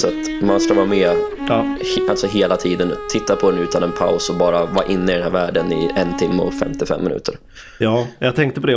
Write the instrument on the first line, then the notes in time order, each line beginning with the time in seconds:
viola
0.00 D#4
0.45 E4
0.87 G#4
1.37 C#4
1.77 F#4
2.22 G#4
5.54 C#4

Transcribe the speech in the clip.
Så att man ska vara med Ja, he- alltså hela tiden. Titta på den utan en paus och bara vara inne i den här världen i en timme och 55 minuter. ja, jag tänkte på det.